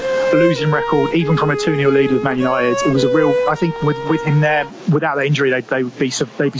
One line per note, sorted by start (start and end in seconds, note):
0.00 0.56 C5
0.56 1.14 A#4
1.20 2.37 G#4
2.39 2.94 C#5
2.94 3.53 B4
3.53 4.70 A#4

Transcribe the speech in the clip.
losing record, even from a 2 0 lead with Man United. It was a real. I think with with him there, without the injury, they they would be they'd be